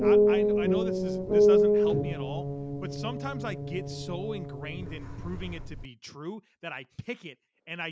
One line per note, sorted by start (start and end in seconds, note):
0.00 0.63 G#3
0.63 1.28 F#3
1.29 1.92 G#3
1.92 4.83 C#3